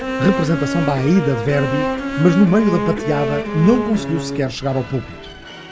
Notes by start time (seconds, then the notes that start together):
0.00 C4
0.47 C#4
0.99 A#3
1.49 C4
1.99 C#4
2.47 G#3
2.98 A3
3.44 G#3
3.95 C#3